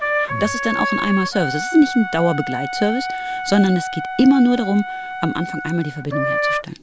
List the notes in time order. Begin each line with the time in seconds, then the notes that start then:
0.00 D5
0.28 C#5
1.31 F#5
6.10 D5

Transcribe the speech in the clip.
Und das ist dann auch ein Einmal-Service. Es ist nicht ein Dauerbegleitservice, sondern es geht immer nur darum, am Anfang einmal die Verbindung herzustellen.